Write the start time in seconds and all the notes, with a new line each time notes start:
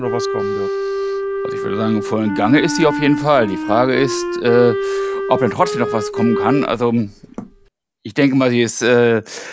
0.00 G4
2.22 D4
3.32 D#4
3.89 F4
4.43 G4
5.56 G#4
6.12 G4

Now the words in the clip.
noch was kommen, Dirk? Also ich würde sagen, im vollen Gange ist sie auf jeden Fall. Die Frage ist, äh, ob dann trotzdem noch was kommen kann. Also ich denke mal, sie ist äh,